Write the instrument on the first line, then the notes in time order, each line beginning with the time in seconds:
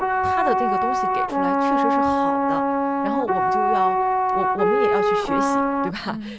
trombone
0.00 F#4
1.29 C#4
3.27 F#4
4.58 G#4
5.26 C#4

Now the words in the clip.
他的那个东西给出来确实是好的，然后我们就要。我我们也要去学习，对吧？